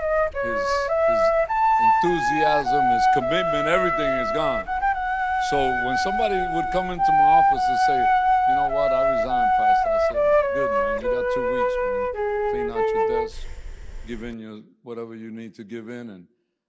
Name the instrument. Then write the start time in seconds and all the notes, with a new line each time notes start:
flute
0.00 D#5
0.34 C#5
0.88 E5
1.48 A5
2.04 G#5
2.63 F#5
3.20 E5
4.65 F#5
4.80 G5
4.94 F#5
6.96 G5
7.54 F#5
8.68 E5
9.27 F#5
9.83 E5
10.13 D5
10.42 C#5
11.02 B4
12.13 G#4
12.74 A4